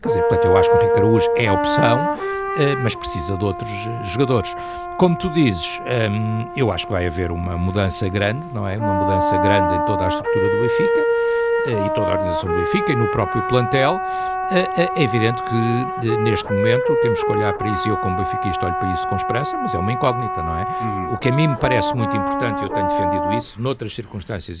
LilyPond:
\new Staff \with { instrumentName = "trombone" } { \time 4/4 \tempo 4 = 82 ais2 d'4 g'4 | f'1~ | f'1 | d'2 ais'2 |
dis'4 gis'4 fis'2~ | fis'2 gis'8 b'8 ais'8 gis'8 | fis'1~ | fis'4 e'8 d'8 cis'4 d'4 | }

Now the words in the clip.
Quer dizer, portanto, eu acho que o Henrique Araújo é opção, mas precisa de outros jogadores. Como tu dizes, um, eu acho que vai haver uma mudança grande, não é? Uma mudança grande em toda a estrutura do Benfica. Eh, e toda a organização do Benfica e no próprio plantel, eh, eh, é evidente que neste momento temos que olhar para isso, e eu como benfiquista olho para isso com esperança, mas é uma incógnita, não é? Uhum. O que a mim me parece muito importante, e eu tenho defendido isso, noutras circunstâncias,